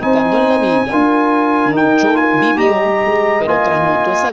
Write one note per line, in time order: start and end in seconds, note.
0.00 0.89 C4
0.00 0.86 D#4
0.00 0.87 C5
0.00 1.73 G#5
0.88 1.76 D4
0.88 1.72 F4
0.88 2.59 A#4
1.72 2.13 D#4
1.72 2.59 D#4
1.72 2.16 G5
2.13 2.56 F4
2.13 2.57 G#5
2.56 3.02 G3
2.56 3.41 G4
2.56 4.29 D#5
2.56 3.43 A#5
3.04 3.44 G#3
3.44 4.29 A#3
3.44 4.29 F4
3.44 4.29 G#5